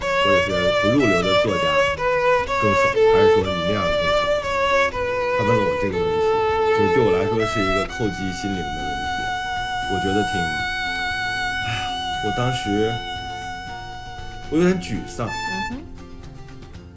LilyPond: \new Staff \with { instrumentName = "violin" } { \time 4/4 \tempo 4 = 122 cis''4 d''4 e''8 d''8 cis''4 | b'4 cis''4 a'4 d''4~ | d''4 cis''4 b'2 | a'2. e''4 |
fis''1~ | fis''1~ | fis''1~ | fis''2. a''4 | }